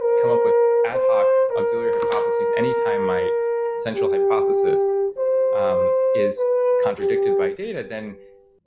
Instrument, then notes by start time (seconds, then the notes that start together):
horn
0.00 A#4
0.92 C5
1.50 A#4
3.93 G4
5.16 C5
6.36 B4
6.98 G4